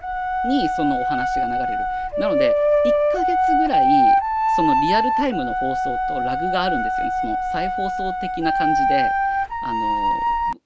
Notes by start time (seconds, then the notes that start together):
0.00 F#5
2.11 D5
3.14 F#5
3.70 G5
4.20 A5
5.29 F#5
8.40 G5
9.49 A#5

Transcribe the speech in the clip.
にそのお話が流れる。なので1ヶ月ぐらいそのリアルタイムの放送とラグがあるんですよね。その再放送的な感じであの